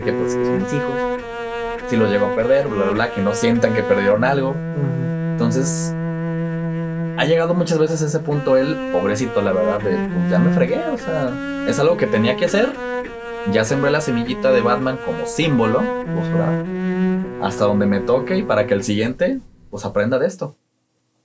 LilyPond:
\new Staff \with { instrumentName = "cello" } { \time 4/4 \tempo 4 = 101 b,4 b4 ais4 b4 | ais8 gis8 ais4 b4 e4~ | e1~ | e2 c'4. ais8 |
gis8 g8 f4 ais8 c'8 cis'4 | gis4 cis'8 b8 ais4 b8 ais8 | gis4 ais4 b4 e4 | fis4 b,2. | }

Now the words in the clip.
que, pues, que son mis hijos. Si los llego a perder, bla, bla, bla, que no sientan que perdieron algo. Entonces, ha llegado muchas veces a ese punto él, pobrecito, la verdad, de pues ya me fregué, o sea, es algo que tenía que hacer. Ya sembré la semillita de Batman como símbolo, pues ahora, hasta donde me toque y para que el siguiente, pues aprenda de esto.